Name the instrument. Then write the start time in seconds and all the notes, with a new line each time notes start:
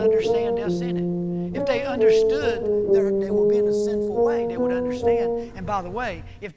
tuba
0.00 A3
0.24 A#3
0.64 F3
1.55 C#4
1.97 A3
2.41 A#3
2.61 G#3
2.87 G3
3.28 G#3
4.14 A#3
4.56 B3
5.02 A#3